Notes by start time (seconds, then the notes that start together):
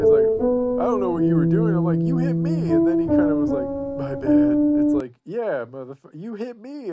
0.00 A3
0.39 B3
1.15 E3
2.67 E4
3.08 D4
3.47 C#4
4.25 D4